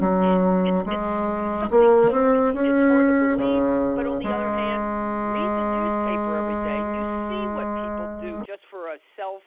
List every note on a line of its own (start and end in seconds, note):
0.00 0.85 F#3
0.85 1.69 G#3
1.70 2.11 A#3
2.11 2.54 C4
2.54 3.37 C#4
3.37 4.22 C#3
4.23 8.45 G#3